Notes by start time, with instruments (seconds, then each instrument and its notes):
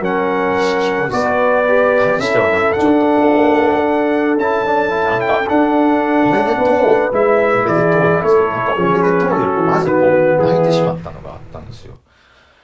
0.00 tuba F#3, trombone C#4, horn A#4, trumpet F#5
1.10 tuba B3, trombone F#4, horn B4, trumpet D5
1.67 trombone G4
2.19 tuba C#4, trombone E4, horn A4, trumpet E5
2.72 trombone D4, trumpet F#5
2.79 tuba D4
4.37 tuba C#4, trombone E4, trumpet A5
4.65 trombone D4
4.89 trombone E4
5.20 trumpet G5
5.48 trombone D4, tuba D4, trumpet F#5
6.30 tuba C#4
6.57 tuba B3, horn B4
6.82 tuba A3
7.12 tuba G#3, trombone E4, trumpet E5
7.66 tuba E3, horn G#4, trumpet D5
8.20 tuba A3, horn A4, trumpet C#5
8.75 tuba F3, trombone C#4, horn G#4
9.02 trumpet B4
9.29 tuba F#3, horn F#4, trumpet A4
9.56 tuba E3
9.82 tuba D#3, trombone B3, trumpet B4
10.38 tuba E3, horn E4, trumpet G#4